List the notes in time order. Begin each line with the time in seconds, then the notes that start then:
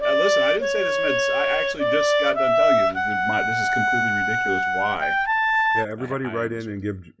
0.00 D5
0.60 C#5
1.78 D5
2.34 E5
2.93 F#5
4.99 G5
5.26 A5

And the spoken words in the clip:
Uh, listen, I didn't say this meant. I actually just got done telling you that the, my, this is completely ridiculous. Why? yeah, everybody I- I write in and give